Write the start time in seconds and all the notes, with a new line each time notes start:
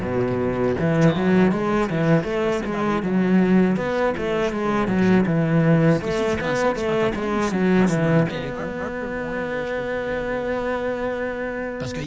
0.00 B2
0.79 E3
1.15 F#3
1.51 G#3
1.89 E3
2.23 A3
2.65 G#3
3.02 F#3
3.76 B3
4.17 A3
4.52 G#3
4.87 F#3
5.26 E3
6.01 A3
6.40 B3
6.75 A3
7.15 G#3
7.51 F#3
7.89 E3
8.29 B3